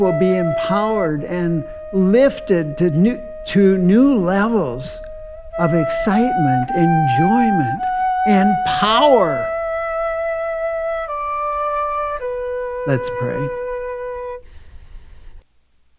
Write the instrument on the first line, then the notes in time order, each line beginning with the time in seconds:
flute
0.00 E5
1.08 D#5
5.52 E5
6.09 F#5
6.66 G5
7.76 F#5
8.86 E5
11.07 D5
12.19 B4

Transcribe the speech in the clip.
will be empowered and lifted to new, to new levels of excitement, enjoyment, and power. Let's pray.